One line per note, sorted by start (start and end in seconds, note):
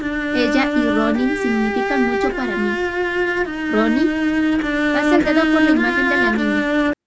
0.00 1.15 D4
1.15 2.30 G4
2.31 3.45 F4
3.45 4.60 D#4
4.62 5.20 D4
5.23 5.76 D#4
5.76 6.34 F4
6.36 6.93 D4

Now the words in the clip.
Ella y Ronnie significan mucho para mí. ¿Ronnie? Pasa el dedo por la imagen de la niña.